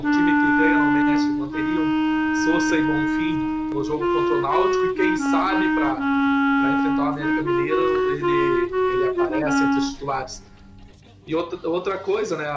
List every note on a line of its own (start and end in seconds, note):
0.00 1.49 D4
1.49 3.97 D#4
3.98 4.47 F4
4.47 4.95 F#4
4.95 5.18 D#4
5.18 5.43 C#4
5.45 5.95 D#4
5.95 7.18 C#4
7.18 7.43 D#4
7.43 7.67 F4
7.67 8.16 F#4
8.19 8.68 F4
8.68 9.14 F#4
9.14 9.27 F4
9.29 9.41 D#4
9.42 9.91 C#4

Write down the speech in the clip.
O time que ganha não mexe, manteriam Souza e Bonfim no jogo contra o Náutico e quem sabe para enfrentar o América Mineira ele, ele aparece entre os titulares. E outra, outra coisa, né?